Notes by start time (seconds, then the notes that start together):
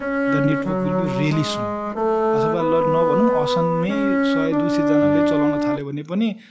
0.00 C#4
0.65 F#3
1.30 G#3
1.94 A3
2.57 B3
3.87 C#4
4.50 D4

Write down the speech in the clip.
the network will be really slow अथवा ल नभनौँ असनमै सय दुई सयजनाले चलाउन थाल्यो भने पनि